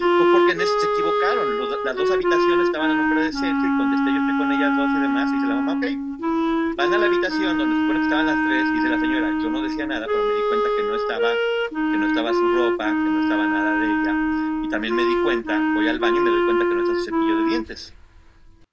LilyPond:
\new Staff \with { instrumentName = "clarinet" } { \time 4/4 \tempo 4 = 109 f'4 gis'2~ gis'8 fis'8 | f'4 dis'4 cis'2~ | cis'2.~ cis'16 e'8.~ | e'16 f'4 dis'2~ dis'8.~ |
dis'2~ dis'16 gis'4.~ gis'16~ | gis'16 ais'4 dis'4 f'4 dis'8.~ | dis'2. f'4 | dis'4 f'2 e'4 | }